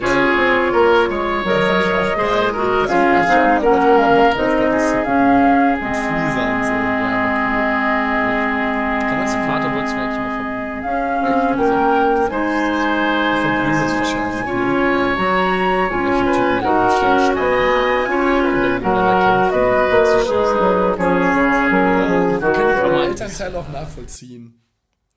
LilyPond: <<
  \new Staff \with { instrumentName = "flute" } { \time 4/4 \tempo 4 = 83 cis''2 dis''2 | f''4 fis''8 f''8 dis''4 f''4 | dis''1~ | dis''2. f''4 |
g''4 gis''2.~ | gis''4 ais''4 gis''4 fis''4 | gis''2 fis''4 dis''4 | b'4 cis''4 ais'8 gis'8 ais'8 b'8 | }
  \new Staff \with { instrumentName = "oboe" } { \time 4/4 gis'4 ais'8 cis''4. c''8 ais'8 | gis'4 ais'4. gis'4.~ | gis'1~ | gis'1 |
ais'4 c''2. | cis''2~ cis''8 b'8 ais'4 | dis''4 cis''8 b'8 ais'4 b'4 | dis'4 gis'2 fis'4 | }
  \new Staff \with { instrumentName = "clarinet" } { \time 4/4 f'2 ais'4 gis'8 fis'8 | f'8 dis'8 cis'4 dis'4 cis'4 | c'1~ | c'2. cis'4~ |
cis'4 dis'2. | f'4 fis'4 f'4 fis'4~ | fis'4 f'4 fis'2 | gis'4 cis'2 fis'8 f'8 | }
  \new Staff \with { instrumentName = "bassoon" } { \time 4/4 cis'8 c'8 ais8 gis8 fis4 gis4 | cis'8 c'8 ais4 c'4 cis'4 | gis1~ | gis2. cis'8 c'8 |
ais4 gis2. | cis'4 fis4 cis'4 dis'8 cis'8 | b4 cis'4 fis4 b8 ais8 | gis8 fis8 f8 cis8 fis8 f8 dis8 cis8 | }
>>